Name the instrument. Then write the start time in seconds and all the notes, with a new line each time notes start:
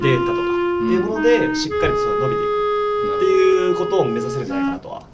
clarinet
0.00 F4
1.12 D#4
1.67 G#4
4.47 C#4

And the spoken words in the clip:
データとかっていうものでしっかりとそれが伸びていくってういうことを目指せるんじゃないかなとは。